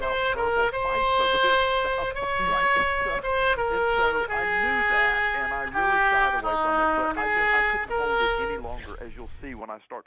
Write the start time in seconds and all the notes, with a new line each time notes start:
0.00 C5
0.36 A#4
0.72 C5
2.14 C#5
3.23 C5
3.57 A#4
4.28 G#4
5.73 G4
6.43 D#4
7.15 G#4
7.89 A#4